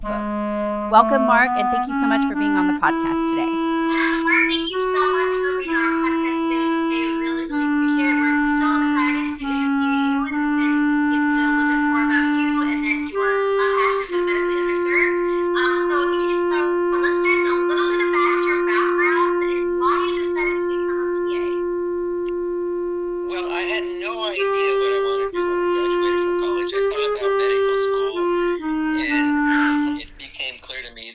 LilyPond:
\new Staff \with { instrumentName = "clarinet" } { \time 4/4 \tempo 4 = 64 gis4 a8 b8 cis'8 d'8 e'4~ | e'4 fis'4 e'2 | d'2 cis'4 d'4~ | d'2 g'4 f'4~ |
f'1~ | f'1~ | f'2 g'4 f'4~ | f'8 g'16 gis'16 g'4 f'8 dis'8 d'4 | }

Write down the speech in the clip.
books. Welcome, Mark, and thank you so much for being on the podcast today you so much for being on our podcast today. I really, really appreciate it. We're so excited to interview you and, and get to know a little bit more about you and that your uh, passion for the medically underserved. Um, so, if you could just tell our listeners a little bit about your background and why you decided to become a PA. Well, I had no idea what I wanted to do when I graduated from college. I thought about medical school, and it became clear to me